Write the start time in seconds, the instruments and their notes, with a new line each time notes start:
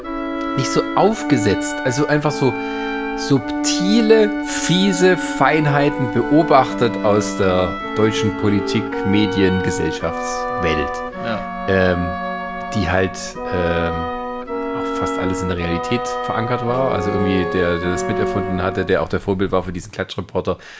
0.00 bassoon C#4, clarinet E4, viola A4, oboe E5
1.10 clarinet D4, bassoon D4, oboe F#5
2.22 bassoon A3, clarinet C#4, oboe G5
3.34 clarinet D4, bassoon D4, oboe F#5
4.46 bassoon C#4
5.56 bassoon B3, viola B4
6.13 bassoon A3
6.67 bassoon G3, oboe E5
7.80 bassoon A3, clarinet C#4, viola A4
8.37 viola G4
8.89 bassoon A#3, viola F#4, oboe F#5
10.00 bassoon B3, clarinet B3, oboe D5
11.11 bassoon F#3, clarinet A#3, oboe C#5
13.33 bassoon B3, clarinet B3, oboe D#5
14.45 bassoon A#3, clarinet C#4, oboe E5
15.54 clarinet B3, bassoon B3, oboe D#5
16.67 bassoon F3, viola G#4, oboe C#5
17.79 bassoon F#3, clarinet A#3, viola F#4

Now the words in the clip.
nicht so aufgesetzt, also einfach so subtile, fiese Feinheiten beobachtet aus der deutschen Politik, Medien, Gesellschaftswelt. Ja. Ähm, die halt ähm, auch fast alles in der Realität verankert war. Also irgendwie der, der das miterfunden hatte, der auch der Vorbild war für diesen Klatschreporter,